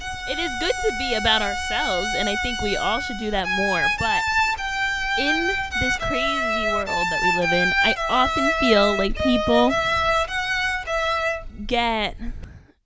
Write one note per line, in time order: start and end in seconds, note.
0.00 3.43 F#5
3.44 3.98 G#5
3.98 4.55 A5
4.57 5.70 G5
5.70 5.99 F#5
5.99 6.85 E5
6.86 7.41 A5
7.41 7.96 G5
7.96 9.10 E5
9.16 9.70 D#5
9.70 10.27 E5
10.27 10.84 F#5
10.86 11.43 E5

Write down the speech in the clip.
it is good to be about ourselves, and I think we all should do that more. But in this crazy world that we live in, I often feel like people get.